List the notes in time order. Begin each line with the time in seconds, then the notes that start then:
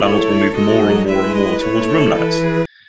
0.00 A3 E4 A4 C#5
0.52 G#3 F#4 D#5
0.82 F#3
1.06 G#3 E4 B4 E5
1.34 D#5
1.61 A3 C#5
1.87 A4
2.15 E3 B4
2.41 G#4